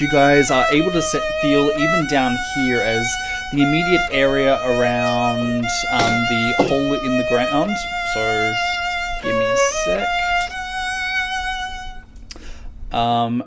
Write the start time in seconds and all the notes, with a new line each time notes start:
0.00 F#5
0.48 E5
0.76 D#5
1.78 E5
2.01 F#5
3.58 F5
4.10 D#5
5.62 F5
6.68 D#5
7.68 F5
9.23 C#5
9.72 D#5
9.99 F5
10.49 F#5